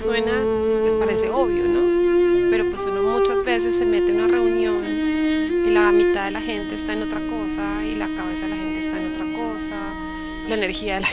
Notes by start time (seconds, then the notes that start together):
0.00 A3
1.36 F4
2.76 G4
3.46 F4
4.82 D#4
5.49 F4
6.19 D#4